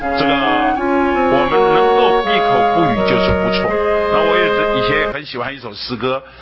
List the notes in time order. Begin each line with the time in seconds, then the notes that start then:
0.00 C#3 C#4 G#4 F5
0.40 D#4 F#5
0.74 C#4 F4 C#5 G#5
1.13 C4
1.48 A#3 F#4 F#5
2.22 G#3 G#4 F5
2.94 F#3 A#4 D#5
3.67 G#3 G#4 C5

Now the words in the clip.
这个我们能够闭口不语就是不错了。那我也是以前也很喜欢一首诗歌，